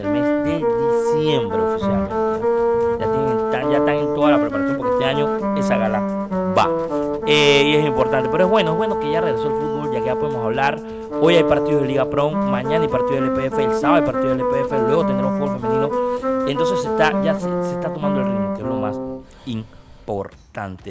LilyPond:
\new Staff \with { instrumentName = "bassoon" } { \time 4/4 \tempo 4 = 100 d'4 ais4. a8 g8 a8 | ais4 a4 d4 d'8 cis'8 | b8 a8 g4. fis8 e8 d8 | a1~ |
a2~ a8 d4.~ | d8 g8 a8 b8 c'8 a8 d'8 c'8 | b8 a8 g4 a8 b8 c'8 b8 | a8 g8 f4 g4 c4 | }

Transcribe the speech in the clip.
el mes de diciembre oficialmente. Ya, ya, tienen, están, ya están en toda la preparación porque este año esa gala va. Eh, y es importante, pero es bueno, es bueno que ya regresó el fútbol, ya que ya podemos hablar. Hoy hay partidos de Liga Pro, mañana hay partido del LPF, el sábado hay partido del LPF, luego tendremos fútbol femenino. Entonces se está, ya se, se está tomando el ritmo, que es lo más importante.